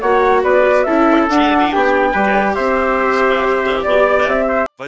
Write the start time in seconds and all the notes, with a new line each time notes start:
0.00 A#3 F#4 C#5 F#5
0.43 B3 B4 D5
0.83 C#4 E4 A4 E5
1.28 D4 F#5
1.71 B3 G4 G5
2.12 G3 G4 B4
2.54 C4 C5 E5
3.82 B3 D5
4.27 C4 E5
4.48 C5